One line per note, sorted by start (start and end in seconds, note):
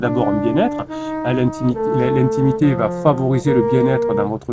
0.00 0.86 D4
0.87 1.73 D#4
1.73 2.59 A3
2.59 3.44 F3
3.44 4.27 A#3